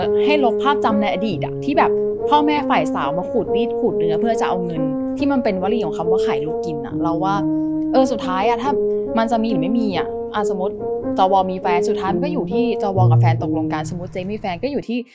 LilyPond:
\new Staff \with { instrumentName = "tuba" } { \time 4/4 \tempo 4 = 139 gis2 cis'4 cis4 | gis4 ais4 c'4 cis'4 | ais4 gis4 ais4 c'4 | cis'4 gis4 a4 ais4 |
dis4 dis'4. cis'8 c'8 ais8 | gis4 cis'4 c'4 ais4 | gis4 ais8 c'8 cis'4 gis4 | f4 ais4 ais,4 dis4 | }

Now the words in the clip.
ให้ลบภาพจำในอดีตอะที่แบบพ่อแม่ฝ่ายสาวมาขูดรีดขูดเนื้อเพื่อจะเอาเงินที่มันเป็นวลีของคำว่าขายลูกกินอะเราว่าเออสุดท้ายอะถ้ามันจะมีหรือไม่มีอะอะสมมติจวมีแฟนสุดท้ายมันก็อยู่ที่จวกับแฟนตกลงกันสมมติเจมีแฟนก็อยู่ที่